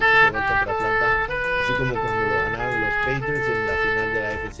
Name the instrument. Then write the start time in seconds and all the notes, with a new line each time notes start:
oboe
0.00 A4
0.33 G4
0.68 A4
1.28 B4
1.94 A4
2.58 G#4
3.20 A4